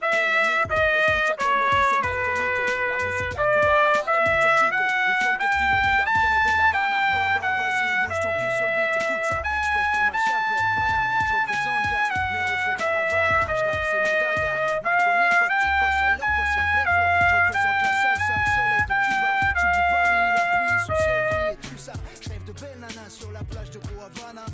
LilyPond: \new Staff \with { instrumentName = "trumpet" } { \time 4/4 \tempo 4 = 89 e''4 dis''4 cis''4 b'4~ | b'4 d''4 e''4 fis''4 | g''4 a''4 g''4 fis''4 | e''2 gis''4 a''4~ |
a''4 gis''4 fis''4 e''4 | dis''2 f''4 g''4 | gis''4 f''4 g''4 gis''4 | g''4 f''2 dis''4 | }